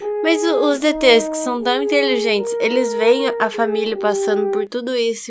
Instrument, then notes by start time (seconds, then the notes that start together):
horn
0.00 G#4
0.79 D#4
1.58 G#4
2.35 A#4
3.51 G#4
3.93 G4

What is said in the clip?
Mas os DTs que são tão inteligentes, eles veem a família passando por tudo isso